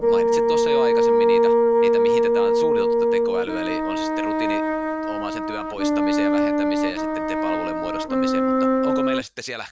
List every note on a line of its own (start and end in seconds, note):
0.00 3.45 A#3
3.45 5.76 D#4
5.77 6.92 D4
6.95 8.08 D#4
8.08 9.22 C4